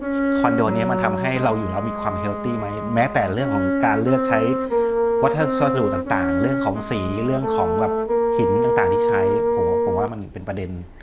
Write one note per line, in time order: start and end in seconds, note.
0.00 0.65 C#4
0.65 1.32 F#3
1.33 3.35 G#3
3.36 4.03 C#4
4.04 4.69 C4
4.69 5.36 A#3
5.37 6.04 C4
6.04 6.72 C#4
6.73 7.41 G#3
7.41 8.06 A3
8.06 10.08 A#3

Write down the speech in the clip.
คอนโดนี้มันทำให้เราอยู่แล้วมีความ healthy ไหมแม้แต่เรื่องของการเลือกใช้ วัสดุต่างๆ เรื่องของสีเรื่องของแบบหินต่างๆที่ใช้โหผมว่ามันเป็นประเด็น